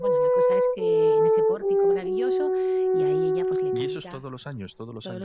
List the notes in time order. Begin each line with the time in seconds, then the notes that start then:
0.00 B4
0.78 A4
1.60 G4
2.02 F#4